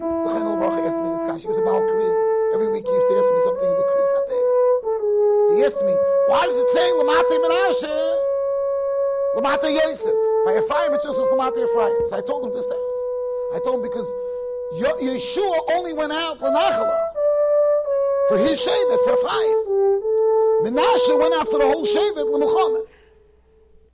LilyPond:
\new Staff \with { instrumentName = "horn" } { \time 4/4 \tempo 4 = 84 e'2 a'2 | b'4 cis''4 b'8. a'16 gis'4 | cis''4 b'2 cis''4~ | cis''2 a'4 d''8 c''8 |
ais'4 b'2.~ | b'2. e''4 | d''4 cis''4 b'4 a'8 g'8 | a'4 b'4 a'8 gis'8 a'4 | }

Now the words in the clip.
Zachen Lavacha asked me this question. He was a Baal Korea. Every week he used to ask me something in the Korea. It's not there. So he asked me, why does it say Lamate Menashe, Lamate Yosef? By Ephraim, it just says Lamate Ephraim. So I told him this us. I told him because Yeshua only went out Lanachalo for his Shevet, for Ephraim. Menashe went out for the whole Shevet, Lemuchomet.